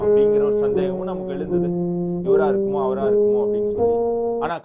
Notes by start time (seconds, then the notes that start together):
0.00 G#3
0.73 F#3
1.49 F3
2.24 G3
2.99 G#3
3.77 A#3